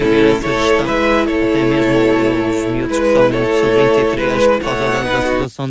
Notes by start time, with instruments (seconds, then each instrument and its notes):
0.00 cello A2, viola C#4, violin E4 A4
0.41 cello A3, viola E4, violin A4 C#5
0.84 cello G#3, violin B4 E5
1.25 cello A3, violin A4 C#5
2.88 cello G#3, violin B4
3.31 cello A3, violin A4 C#5
4.17 cello G#3, violin B4
4.61 cello A3, violin C#5 F#5
5.02 cello B3, viola D#4, violin B4
5.24 violin F#4